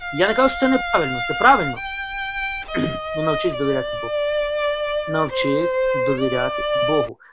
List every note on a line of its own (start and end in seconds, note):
0.00 1.75 F5
1.75 2.64 G5
2.68 3.52 D#5
3.52 5.29 D5
5.29 6.18 C5
6.18 7.06 D5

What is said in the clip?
Я не кажу, що це неправильно, це правильно. Ну, навчись довіряти Богу. Навчись довіряти Богу.